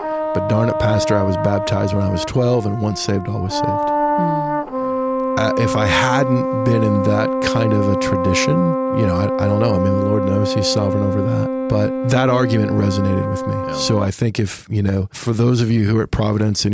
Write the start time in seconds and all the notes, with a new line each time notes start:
0.00 D#4
2.31 F4
3.49 D4
4.68 C4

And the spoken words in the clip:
But darn it, Pastor, I was baptized when I was 12, and once saved, always saved. Hmm. Uh, if I hadn't been in that kind of a tradition, you know, I, I don't know. I mean, the Lord knows He's sovereign over that. But that argument resonated with me. So I think if, you know, for those of you who are at Providence and